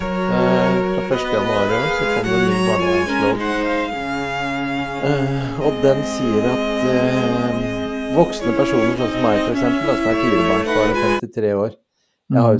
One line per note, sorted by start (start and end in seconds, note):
0.00 1.09 F#3
0.00 1.68 F#4
0.00 1.10 A#4
0.00 1.12 C#5
1.09 1.65 B3
1.09 2.22 B4
1.09 1.68 D#5
1.68 1.96 A#3
1.68 2.24 G#4
1.68 2.23 F5
1.96 2.25 G#3
2.23 2.81 F#3
2.23 2.79 F#4
2.23 3.07 C#5
2.23 2.50 F#5
2.50 2.78 A#5
2.79 3.93 G#3
2.79 3.06 F4
2.79 3.35 G#5
3.06 3.34 C#4
3.06 3.35 A#4
3.34 3.90 D#4
3.34 3.90 C5
3.34 3.64 F#5
3.64 5.60 F5
3.90 5.61 C#3
3.90 5.60 C#4
3.90 10.07 G#4
5.60 8.42 G#3
5.60 8.40 C4
5.60 8.40 D#5
8.40 8.98 C#4
8.40 8.97 E4
8.40 8.96 C#5
8.97 9.52 C4
8.97 9.52 D#4
8.97 9.54 D#5
9.52 9.80 C#4
9.52 10.08 C#4
9.52 10.65 E5
9.82 10.66 E4
10.11 10.91 A3
10.11 10.66 C#5
10.65 10.92 D#4
10.65 11.20 B4
10.65 10.93 F#5
10.91 11.19 G#3
10.91 11.20 F4
10.91 11.20 G#5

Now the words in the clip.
Eh, fra 1.1 i år så kom det en ny barnevernslov Uh, og den sier at uh, voksne personer sånn som meg, f.eks., som er firebarnsfar og 53 år Jeg har jo